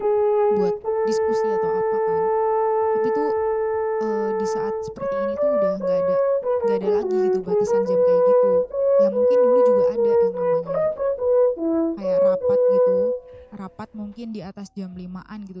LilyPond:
\new Staff \with { instrumentName = "horn" } { \time 4/4 \tempo 4 = 145 gis'2 a'2~ | a'1~ | a'1 | cis''4 d''4 cis''4. b'8 |
ais'8 gis'8 fis'4 gis'8 ais'8 b'4~ | b'4 cis''4 b'2 | ais'4 b'8. cis''16 dis''8 cis''8 b'4 | e'4 cis''4 b'2 | }